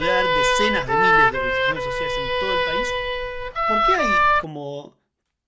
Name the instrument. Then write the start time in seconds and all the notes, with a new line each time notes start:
oboe
0.00 B4
0.87 A4
1.33 C5
1.74 B4
3.55 E5
3.97 D5